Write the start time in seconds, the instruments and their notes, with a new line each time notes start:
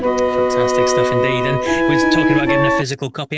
0.00 tuba B3, viola F#4, saxophone B4, clarinet D#5
1.64 viola E4, tuba E4, clarinet G#5
2.00 tuba D#4
2.45 tuba C#4, saxophone C#5, clarinet A5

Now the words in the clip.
Fantastic stuff indeed. And we're talking about getting a physical copy.